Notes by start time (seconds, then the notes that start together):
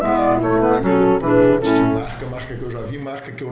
0.00 G#3 B3 E4 E5
0.17 D5
0.42 A3 C#5
0.60 B3 B4
0.80 F#3 C#4 F#4 A4
1.20 E3 D4 G#4 B4
1.60 A2 C#4 E4 A4